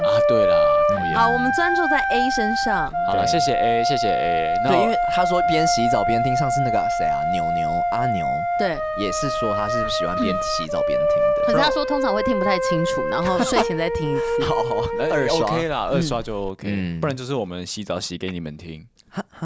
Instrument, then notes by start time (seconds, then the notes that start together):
flute
0.00 D5
0.95 G5
2.92 F5
8.72 D#5
10.67 D5
11.65 C5
13.57 A#4